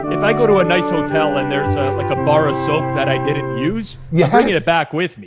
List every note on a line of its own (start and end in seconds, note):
0.00 0.53 D3
0.00 0.55 A3
0.00 0.58 F#4
0.00 1.08 D5
0.56 1.09 F#3
0.56 1.90 D4
0.56 1.08 A4
1.08 1.62 G3
1.08 3.74 G4
1.08 2.15 B4
1.64 2.15 G2
1.90 2.14 F4
2.14 3.75 C3
2.14 3.74 E4
2.14 3.74 C5